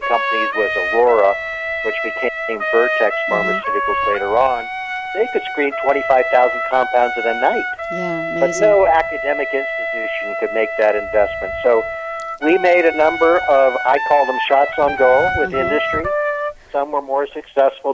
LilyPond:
\new Staff \with { instrumentName = "trumpet" } { \time 4/4 \tempo 4 = 116 cis''4 dis''4 e''2~ | e''4 dis''4 e''4 cis''4 | fis''2. e''4~ | e''4 fis''2 e''4~ |
e''1~ | e''1 | fis''2. a''4 | e''8 fis''16 g''16 fis''4 e''4 d''4 | }